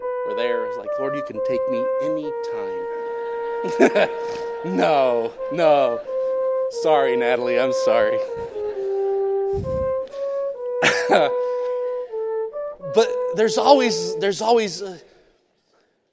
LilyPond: \new Staff \with { instrumentName = "horn" } { \time 4/4 \tempo 4 = 134 b'2 d''4 c''4~ | c''4 ais'2.~ | ais'1 | c''8 d''4 c''4. ais'4~ |
ais'8 c''2 ais'8 gis'8 g'8~ | g'4. c''4 cis''4 b'8~ | b'2. a'4 | d''8 cis''8 b'4 a'2 | }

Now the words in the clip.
were there, I was like, Lord, you can take me anytime. no, no. Sorry, Natalie, I'm sorry. but there's always, there's always,